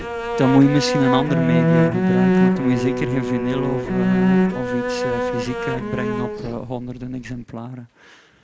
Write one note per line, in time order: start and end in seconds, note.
0.00 0.62 A#3
0.62 1.26 B3
1.27 1.92 E3
1.92 2.55 F#3
2.55 3.84 B2
3.88 4.50 F#3
4.50 5.46 B3
5.46 5.78 A#3
5.79 6.44 G#3